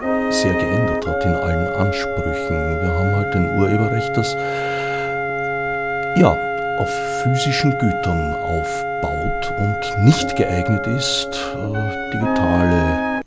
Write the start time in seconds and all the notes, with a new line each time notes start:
0.00 C4 D#4 G#4 D#5
1.04 C#4 F5
3.07 C#3
10.19 C#4
11.73 F#5
12.19 C4 D#4 G#5